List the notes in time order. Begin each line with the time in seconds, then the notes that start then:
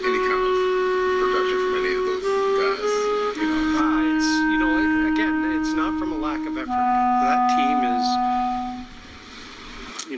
0.00 F#4
2.20 G4
2.78 G#4
3.35 D#4
6.65 B3